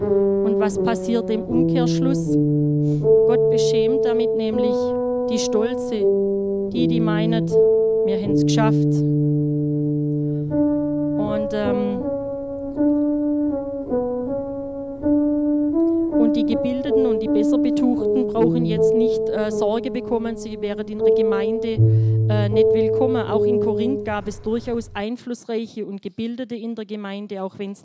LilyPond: \new Staff \with { instrumentName = "tuba" } { \time 4/4 \tempo 4 = 80 g4 fis4 e4 d4 | a2 b2 | g4 e4 a4 d4~ | d2 d'4 cis'8 b8 |
cis'4 d'4 cis'8 b8 cis'4 | d'4 e'8 d'8 cis'8 a8 d'4 | gis8 e8 a4 gis2 | a4 a,4 a4 gis4 | }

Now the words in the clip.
Und was passiert im Umkehrschluss? Gott beschämt damit nämlich die Stolze, die, die meinen, wir haben es geschafft. Und ähm, Und die Gebildeten und die besser Betuchten brauchen jetzt nicht äh, Sorge bekommen, sie wären in der Gemeinde äh, nicht willkommen. Auch in Korinth gab es durchaus einflussreiche und Gebildete in der Gemeinde, auch wenn es